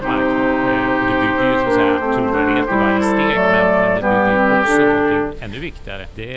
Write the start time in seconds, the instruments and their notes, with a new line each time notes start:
0.00 bassoon C3, clarinet D#4, oboe G4, flute C5
1.35 bassoon C4
1.64 bassoon A#3, clarinet D4
1.99 bassoon A3, clarinet C4
2.32 clarinet D4, oboe F#4
2.66 bassoon G3, clarinet E4, oboe G4
3.00 oboe A4
3.32 bassoon F#3, clarinet A3, flute D5
4.00 bassoon G3, clarinet B3, oboe G4, flute B4
4.32 clarinet C4
4.62 bassoon D3, clarinet D4, flute A4